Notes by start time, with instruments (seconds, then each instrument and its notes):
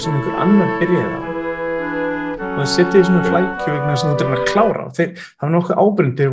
0.00 bassoon A3, clarinet E4, oboe A4, flute C#5
1.19 bassoon E3, oboe G#4, flute B4
1.78 clarinet D4
2.37 bassoon F#3, clarinet C#4, oboe F#4, flute A4
3.55 clarinet B3, bassoon B3, flute D5
4.14 clarinet G4, oboe B4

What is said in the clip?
sem einhver annar byrjaði á. Og það setja því svona Ok. flækju vegna þess að þú ert að að klára og þeir, það var nokkuð ábyrndir